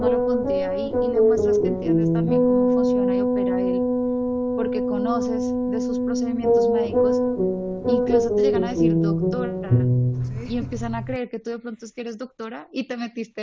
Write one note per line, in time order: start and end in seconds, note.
0.00 0.44 B3
0.44 0.90 C#4
0.92 1.13 B3
1.13 1.36 A3
1.37 1.60 G#3
1.62 1.84 F#3
1.84 2.27 E3
2.27 6.42 B3
6.43 6.89 A#3
6.92 7.37 B3
7.37 7.83 F#3
7.84 8.07 B3
8.09 8.28 A#3
8.28 8.52 G#3
8.53 8.75 F#3
8.75 9.20 E3
9.20 9.66 F#3
9.70 10.16 B2